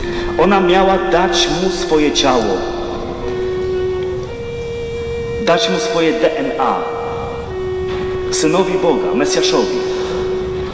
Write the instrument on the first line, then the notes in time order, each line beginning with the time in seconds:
viola
0.02 F4
3.19 F#4
4.26 A#4
7.47 F#4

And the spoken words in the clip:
Ona miała dać Mu swoje ciało, dać Mu swoje DNA, Synowi Boga, Mesjaszowi.